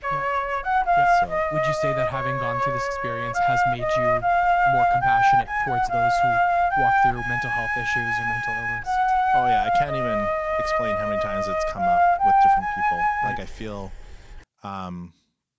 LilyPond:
\new Staff \with { instrumentName = "flute" } { \time 4/4 \tempo 4 = 143 cis''4. fis''8 f''4 dis''4~ | dis''4 cis''2. | f''4 dis''4 f''2 | g''4 gis''8 fis''8 f''2 |
g''4 gis''2.~ | gis''4 fis''2 f''8 dis''8~ | dis''1 | f''4 g''4 gis''2 | }